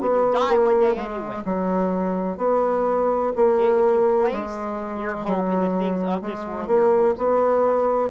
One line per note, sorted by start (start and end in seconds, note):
0.00 0.47 B3
0.47 0.95 A#3
0.96 1.43 G#3
1.45 2.37 F#3
2.37 3.32 B3
3.35 4.30 A#3
4.32 5.26 G#3
5.26 6.21 F#3
6.21 6.67 G#3
6.67 7.14 A#3
7.17 8.09 B3